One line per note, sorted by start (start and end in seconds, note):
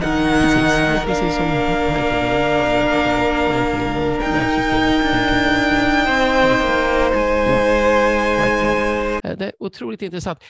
0.00 1.03 D#3
0.00 1.05 D#4
0.00 6.05 A#4
0.00 1.06 F#5
1.03 4.19 A#3
1.03 4.49 D4
1.03 4.20 F5
4.20 5.01 D#4
4.20 7.09 G5
4.50 9.20 D#4
5.02 6.07 D4
6.05 6.59 C4
6.05 9.20 C5
6.59 7.12 A#3
7.13 9.20 G#3
7.13 9.20 G#5